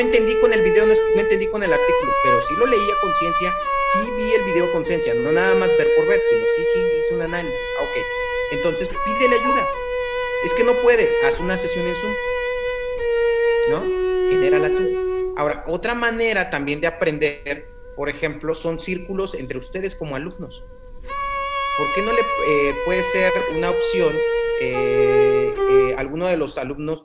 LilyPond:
\new Staff \with { instrumentName = "viola" } { \time 4/4 \tempo 4 = 74 a'2 b'8 cis''8 d''4~ | d''8 cis''8 b'4 ais'2~ | ais'4 b'2 cis''4 | b'4. ais'8 b'2 |
ais'4 fis'2 b'4~ | b'1~ | b'2 cis''2 | b'4 ais'4. gis'4 g'8 | }